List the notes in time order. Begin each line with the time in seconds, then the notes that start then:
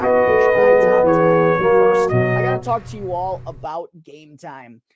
0.00 B3 F#4 B4 D#5
0.26 A3
0.55 G#3 B3
0.78 F#3 A4
1.03 E3 G#4 C#5
1.58 F#3 A#3 F#4
2.08 B2 F#3 D#5